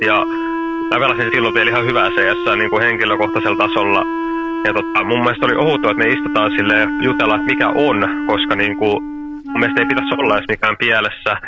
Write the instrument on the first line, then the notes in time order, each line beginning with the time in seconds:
clarinet
0.00 E4
1.03 F4
3.05 E4
5.34 D4
9.43 C#4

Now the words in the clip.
Ja mä pelasin silloin vielä ihan hyvää CS niin henkilökohtaisella tasolla– ja tota, mun mielestä oli outoa, että me istutaan sille ja jutellaan, että mikä on, koska niin kuin, mun mielestä ei pitäisi olla edes mikään pielessä.